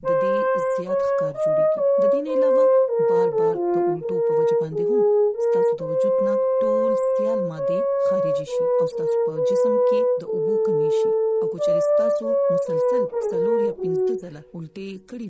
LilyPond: \new Staff \with { instrumentName = "horn" } { \time 4/4 \tempo 4 = 135 c''2 cis''4 dis''4 | cis''4 c''4. ais'4 a'8 | f'4 ais'4. gis'4. | ais'4 c''2.~ |
c''4 cis''2 b'4 | ais'4 b'2 a'4~ | a'2 d''4. cis''8~ | cis''8 b'4 ais'16 gis'16 ais'4 fis'4 | }